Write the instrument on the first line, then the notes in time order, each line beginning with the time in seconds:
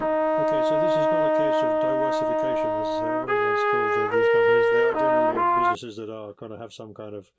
trombone
0.00 D#4
3.27 G#4
4.11 A#4
4.94 D#4
5.35 F4